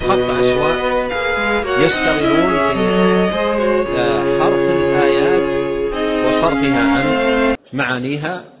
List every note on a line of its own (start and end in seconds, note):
0.00 0.55 B2
0.00 1.10 F#4
0.00 1.64 B4
0.00 1.08 D#5
0.55 1.10 B3
1.09 1.36 A#3
1.09 1.63 G#4
1.09 1.64 F5
1.36 1.62 G#3
1.62 1.90 A#3
1.62 1.91 F#4
1.62 1.91 C#5
1.62 2.22 F#5
1.91 2.18 C4
1.91 2.21 D#4
1.91 2.46 D#5
2.18 2.74 C#4
2.18 2.46 E4
2.18 2.75 E5
2.46 2.74 G#4
2.46 3.31 C#5
2.74 3.29 F#3
2.74 3.29 A4
2.74 3.57 D#5
3.31 3.85 G#3
3.31 3.58 G#4
3.31 3.85 C5
3.58 3.85 F#4
3.58 5.92 C#5
3.85 5.91 C#3
3.85 5.92 F4
3.85 6.70 G#4
5.91 6.45 C4
5.91 6.47 D#4
5.91 6.47 D#5
6.45 7.00 C#4
6.45 7.55 F5
6.70 6.98 A#4
7.00 7.55 A3
7.00 7.55 C4
7.00 7.55 C5